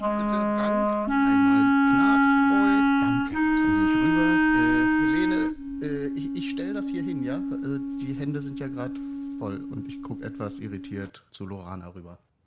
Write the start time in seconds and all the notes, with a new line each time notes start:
0.00 G#3
1.07 C#4
3.32 D#4
5.50 C#4